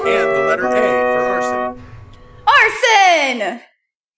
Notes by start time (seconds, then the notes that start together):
0.00 A#3 G4 C#5 E5
0.59 B3 F#4 B4 D#5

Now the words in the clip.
and the letter A for arson. Arson!